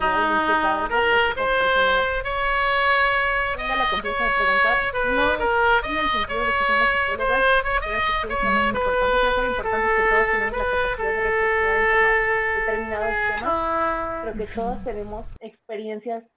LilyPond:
\new Staff \with { instrumentName = "oboe" } { \time 4/4 \tempo 4 = 134 dis'2 ais'4 c''4~ | c''4 cis''2. | dis''4 cis''2 b'4 | ais'4 dis''4 cis''2 |
c''4 cis''8 dis''4 cis''4 b'8~ | b'4. a'2 b'8~ | b'8 a'2.~ a'8~ | a'4 gis'4 e'2 | }